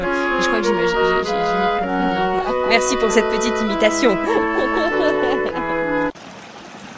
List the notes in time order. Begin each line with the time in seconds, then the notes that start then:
0.00 C#4 F4 G#4 C#5
0.29 C4
0.62 A#3 A#4
0.92 F#4 D#5
1.22 G#3 G#4 B4 F5
1.79 F#3 C#4 A#4 F#5
2.14 F#4
2.44 B3 B4 D#5
3.07 A3
3.66 G#3 E4 E5
4.26 A3 A4 C#5
4.88 D3 F#4 B4
5.50 E3 E4 G#4
5.82 D4